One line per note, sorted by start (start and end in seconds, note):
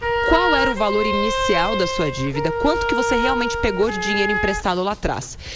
0.01 0.75 A#4
0.75 2.29 C5
2.33 3.87 A#4
3.87 4.62 G#4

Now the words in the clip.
qual era o valor inicial da sua dívida, quanto que você realmente pegou de dinheiro emprestado lá atrás.